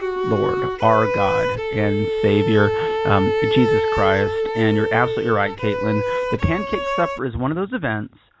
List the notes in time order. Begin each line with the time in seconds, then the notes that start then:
0.00 F#4
0.79 B4
1.56 A4
5.57 B4
6.39 C#5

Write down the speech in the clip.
Lord, our God and Savior, um, Jesus Christ. And you're absolutely right, Kaitlyn. The Pancake Supper is one of those events.